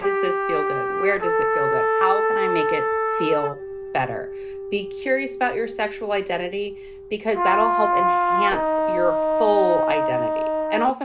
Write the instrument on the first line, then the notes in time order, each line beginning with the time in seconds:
trombone
0.01 G4
1.20 A4
3.52 G4
7.34 F4
8.53 D#4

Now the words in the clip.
does this feel good? Where does it feel good? How can I make it feel better? Be curious about your sexual identity because that'll help enhance your full identity. and also